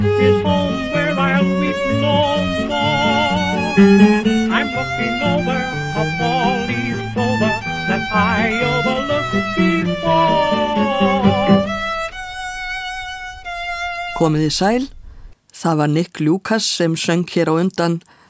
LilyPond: \new Staff \with { instrumentName = "violin" } { \time 4/4 \tempo 4 = 134 gis'4 dis''2 cis''4~ | cis''4 dis''4 f''4. fis''8 | gis''4. fis''8 f''2 | g''1 |
a''4 g''2 f''4 | e''2 d''2 | cis''4 d''4 e''4 fis''4~ | fis''2 f''2 | }